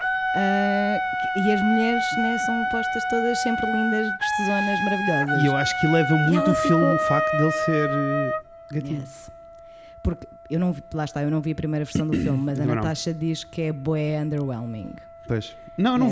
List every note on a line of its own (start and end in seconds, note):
0.00 4.19 F#5
4.19 5.24 G#5
5.27 6.32 F#5
6.34 8.43 D#5
8.43 16.05 E5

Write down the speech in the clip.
Ah, e as mulheres né, são postas todas sempre lindas, gostosonas, maravilhosas. E eu acho que leva muito o filme ficou- o facto dele ser eh, gatinho. Yes. Porque eu não vi, lá está, eu não vi a primeira versão do filme, mas a não. Natasha diz que é bué underwhelming. Pois. Não, eu não né?